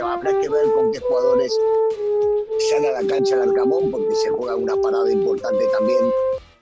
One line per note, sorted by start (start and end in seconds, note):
0.00 0.23 F4
0.23 0.48 G4
0.48 0.97 A4
1.01 1.47 B4
1.47 1.95 A4
1.95 2.44 G#4
2.47 2.95 A4
2.95 3.93 G4
3.93 4.42 A4
4.45 5.41 G4
5.41 6.38 C5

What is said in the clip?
Habrá que ver con qué jugadores sale a la cancha el Arcamón porque se juega una parada importante también